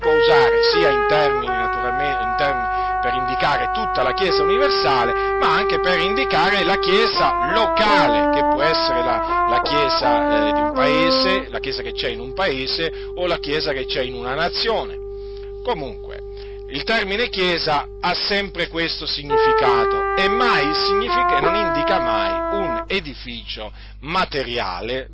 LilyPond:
\new Staff \with { instrumentName = "trombone" } { \time 4/4 \tempo 4 = 84 ais'4 gis'4 fis'2~ | fis'2 g'2~ | g'2 f'8 e'8 d'4 | e'4 f'8 e'8 d'4 c'4 |
g'1~ | g'1~ | g'2. a'8 g'8~ | g'4. f'8 e'2 | }